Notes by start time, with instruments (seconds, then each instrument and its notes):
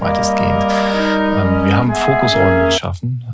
0.00 bassoon G3, clarinet A#3, oboe A#4, flute D#5
0.94 clarinet D#4
1.40 clarinet C#4
1.85 bassoon G#3, clarinet B3, oboe G#4, flute E5
2.31 bassoon A#3, clarinet C#4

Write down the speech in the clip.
weitestgehend. Ähm, wir haben Fokusräume geschaffen,